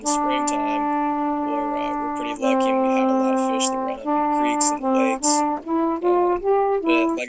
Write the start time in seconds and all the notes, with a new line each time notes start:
0.00 D4
2.37 C4
4.01 D4
4.79 C4
5.19 D4
5.63 E4
5.99 F4
6.40 G4
6.80 E4